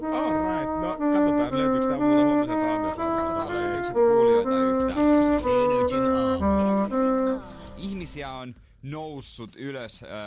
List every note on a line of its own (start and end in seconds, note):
0.00 0.98 D#4
0.98 1.47 D4
1.50 1.97 C4
1.97 2.46 D4
2.46 2.95 D#4
2.97 3.46 E4
3.47 3.93 F4
3.93 4.42 A#3
4.43 4.92 C4
4.94 5.41 D4
5.41 5.89 B3
5.89 6.38 C4
6.39 6.88 G3
6.89 7.38 C4